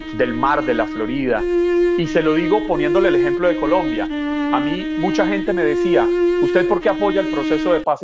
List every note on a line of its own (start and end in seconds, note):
0.00 1.36 D#4
1.37 2.02 F4
2.02 2.71 D#4
2.73 3.41 F4
3.42 4.09 D#4
4.09 4.77 D4
4.78 5.45 D#4
5.45 6.81 F4
6.81 7.83 D#4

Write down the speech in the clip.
del mar de la Florida. Y se lo digo poniéndole el ejemplo de Colombia. A mí mucha gente me decía, ¿usted por qué apoya el proceso de paz